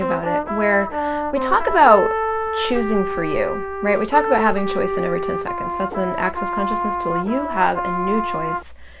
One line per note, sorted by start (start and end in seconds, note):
0.00 0.21 C4
0.24 0.46 D4
0.46 0.91 E4
0.91 1.35 D4
1.35 1.57 C4
1.58 1.81 E4
1.83 2.73 A4
2.73 4.09 G4
4.11 4.56 A4
4.56 5.46 G4
5.46 5.91 F4
5.93 6.35 E4
6.35 7.26 F4
7.26 7.72 E4
7.74 8.63 F4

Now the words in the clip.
about it, where we talk about choosing for you, right? We talk about having choice in every 10 seconds. That's an access consciousness tool. You have a new choice